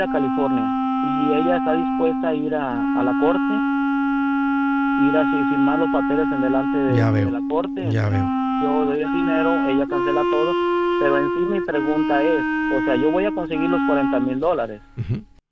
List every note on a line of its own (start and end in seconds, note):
0.00 2.68 C4
2.68 8.05 C#4
8.08 8.97 C4
8.99 9.88 C#4
9.88 11.67 F4
11.69 13.48 D#4
13.49 14.39 C#4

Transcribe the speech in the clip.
a California y ella está dispuesta a ir a, a la corte, ir a firmar los papeles en delante de, Ya veo. de la corte. Ya veo. Yo doy el dinero, ella cancela todo, pero en sí mi pregunta es, o sea, yo voy a conseguir los 40 mil dólares,